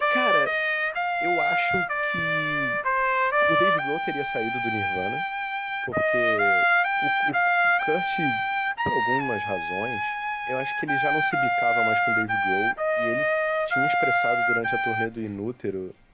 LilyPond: \new Staff \with { instrumentName = "trumpet" } { \time 4/4 \tempo 4 = 127 d''4 dis''4 f''2 | d''2 c''4 d''4 | g''1~ | g''8 dis''4 f''4 g''4 f''8~ |
f''8 g''2 ais''4 gis''8~ | gis''2. g''4 | f''2 g''4 dis''4~ | dis''4 f''2 g''4 | }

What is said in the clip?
Cara, eu acho que o Dave Grohl teria saído do Nirvana, porque o, o, o Kurt, por algumas razões, eu acho que ele já não se bicava mais com o Dave Grohl e ele tinha expressado durante a turnê do Inútero